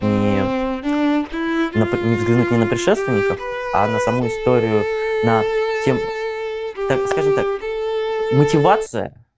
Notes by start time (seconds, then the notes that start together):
0.01 C4
0.82 D4
1.32 E4
1.72 F4
2.94 G4
3.38 B4
4.21 A4
6.75 G4
7.60 A4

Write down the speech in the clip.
не, на, не взглянуть не на предшественников, а на саму историю, на тем, так, скажем так, мотивация